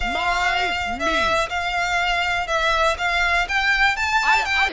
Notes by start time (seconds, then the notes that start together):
0.00 F5
0.99 E5
1.49 F5
2.47 E5
2.98 F5
3.48 G5
3.96 A5
4.45 G5